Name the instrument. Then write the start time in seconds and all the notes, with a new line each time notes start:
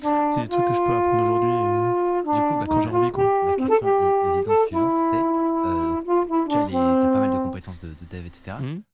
saxophone
0.00 D4
0.46 F4
2.23 D4
2.65 D#4
2.89 F4
3.13 G4
3.57 C4
3.68 A4
3.79 G4
4.45 A4
4.69 E4
6.04 F4
6.26 E4
6.46 D4
6.70 C4